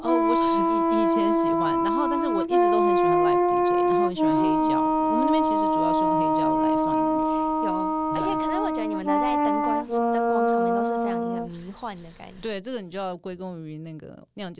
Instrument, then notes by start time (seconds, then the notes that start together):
saxophone
0.00 E4
2.46 F4
4.12 D#4
9.01 D4
9.84 A#3